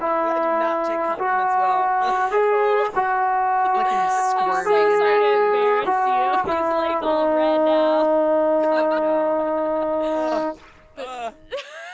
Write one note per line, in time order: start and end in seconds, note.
0.00 1.18 E4
1.18 2.31 F#4
2.31 2.90 G#4
2.95 4.65 F#4
4.65 5.82 G#4
5.86 6.44 F#4
6.47 7.03 E4
7.03 10.56 D#4